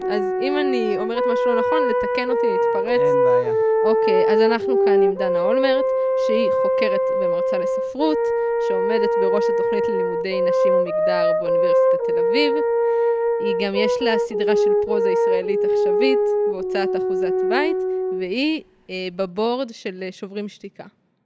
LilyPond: \new Staff \with { instrumentName = "horn" } { \time 4/4 \tempo 4 = 105 fis'2 b'2 | ais'4 b'4 a'2 | g'4 c''2.~ | c''2 ais'2~ |
ais'2 c''4 dis''4 | c''4 ais'2. | b'8 ais'8 gis'4 ais'4 gis'4~ | gis'4 fis'2. | }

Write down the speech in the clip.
אז אם אני אומרת משהו לא נכון, לתקן אותי, להתפרץ. אין בעיה. אוקיי, אז אנחנו כאן עם דנה אולמרט, שהיא חוקרת ומרצה לספרות, שעומדת בראש התוכנית ללימודי נשים ומגדר באוניברסיטת תל אביב. היא גם יש לה סדרה של פרוזה ישראלית עכשווית והוצאת אחוזת בית, והיא בבורד של אה, שוברים שתיקה.